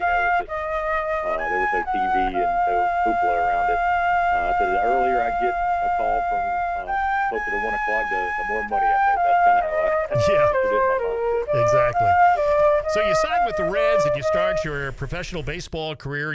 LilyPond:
\new Staff \with { instrumentName = "flute" } { \time 4/4 \tempo 4 = 131 f''4 dis''2 gis''4 | fis''4 f''2.~ | f''1~ | f''2. g''4 |
gis''2. g''4 | f''4 dis''4 d''4 c''4 | ais'4 d''4 f''4 d''4 | dis''4 f''8 dis''8 d''4 dis''4 | }